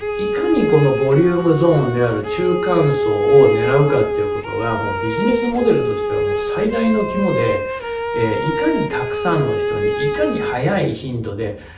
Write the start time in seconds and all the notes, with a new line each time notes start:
0.00 G#4
1.13 F#4
2.23 G#4
4.43 A#4
5.57 G#4
6.69 C5
7.80 A#4
8.90 G#4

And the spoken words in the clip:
いかにこのボリュームゾーンである中間層を狙うかっていうことが、もうビジネスモデルとしてはもう最大の肝で、え、いかにたくさんの人に、いかに早い頻度で、